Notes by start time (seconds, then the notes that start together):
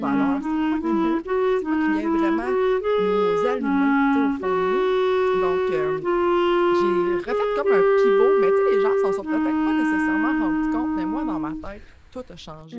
0.00 C#4
0.40 D#4
0.80 E4
1.25 F#4
1.61 D#4
2.00 E4
2.41 F#4
2.80 G#4
3.59 C#4
4.39 F#4
6.01 F4
7.24 G#4
7.63 G4
9.21 D#4